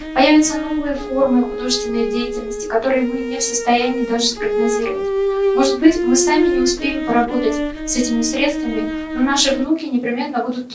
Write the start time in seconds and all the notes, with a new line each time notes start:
0.00 D#4
0.96 G#4
2.87 A#4
4.35 G#4
4.83 G4
5.80 F4
6.78 D#4
7.29 D4
7.74 D#4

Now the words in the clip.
Появятся новые формы художественной деятельности, которые мы не в состоянии даже спрогнозировать. Может быть, мы сами не успеем поработать с этими средствами, но наши внуки непременно будут